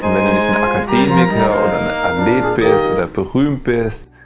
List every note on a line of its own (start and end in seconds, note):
0.00 0.88 G#3
0.00 0.65 D#4
0.00 0.86 C5
0.00 0.87 G#5
0.65 0.86 F4
0.86 1.08 G3
0.86 1.08 G4
0.86 1.53 A#4
0.86 1.51 A#5
1.08 1.28 F3
1.08 1.29 F4
1.28 1.49 G3
1.28 2.15 D#4
1.51 1.74 G#3
1.51 1.72 C5
1.51 2.59 F5
1.72 2.17 A#3
1.72 2.37 A#4
2.15 2.58 A#2
2.15 2.59 D4
2.39 2.58 G#4
2.58 3.01 D#3
2.58 3.04 A#3
2.58 3.02 G4
2.58 3.03 D#5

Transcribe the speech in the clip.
Und wenn du nicht ein Akademiker oder ein Athlet bist oder berühmt bist,